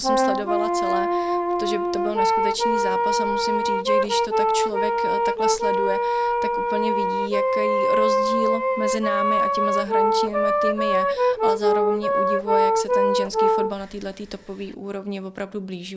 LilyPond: \new Staff \with { instrumentName = "saxophone" } { \time 4/4 \tempo 4 = 140 c'4 f'2.~ | f'4 a'4 ais'2~ | ais'4 c''8 ais'8 a'4 ais'4~ | ais'8 a'8 ais'2.~ |
ais'4 c''2.~ | c''4 cis''2 a'4 | d''4 cis''4 b'8 a'8 gis'4 | cis''4 a'4 b'4 a'4 | }